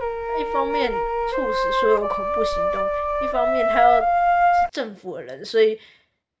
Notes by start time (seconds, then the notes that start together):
0.00 A#4
1.32 C5
2.00 D5
3.33 E5
4.00 F5